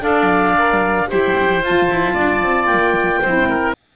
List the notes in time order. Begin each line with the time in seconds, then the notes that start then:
0.00 D4 A4 D5 F5
0.57 A#4
1.07 E4 G4 C5 G5
1.62 F4 A5
1.89 E4
2.13 D4 D5
2.42 C4
2.65 A#3 G5
3.21 C4 E4 C5
3.48 A#4